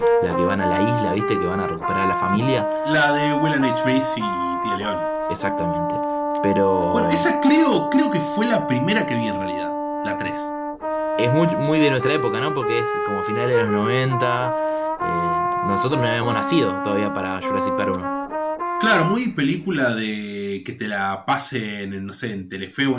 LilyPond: \new Staff \with { instrumentName = "trombone" } { \time 4/4 \tempo 4 = 100 ais8 c'8 d'4 g'4 f'4 | dis'4 d'4 dis'4 f'4 | dis'4 d'2.~ | d'1~ |
d'2 dis'2 | g'4 gis'4. ais'16 gis'16 g'8 f'8 | dis'4 f'4. dis'8 cis'4~ | cis'4 c'4 cis'8 dis'8 f'4 | }